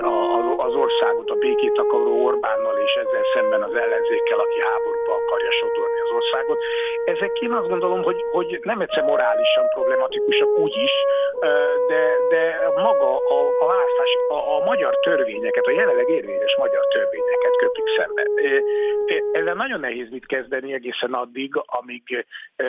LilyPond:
\new Staff \with { instrumentName = "horn" } { \time 4/4 \tempo 4 = 98 f'4 ais'4 gis'2 | cis''4 c''4 ais'2~ | ais'1~ | ais'2~ ais'8 dis''4. |
c''8 gis'4 cis''4 b'4.~ | b'8 cis''4 b'2 cis''8~ | cis''4 b'4. cis''4. | b'4 a'8 gis'2~ gis'8 | }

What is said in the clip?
az országot a békét akaró Orbánnal, és ezzel szemben az ellenzékkel, aki háborúba akarja sodorni az országot. Ezek én azt gondolom, hogy, hogy nem egyszer morálisan problematikusak úgy is, de, de maga a, a választás, a, a magyar törvényeket, a jelenleg érvényes magyar törvényeket köpik szembe. Ezzel nagyon nehéz mit kezdeni egészen addig, amíg,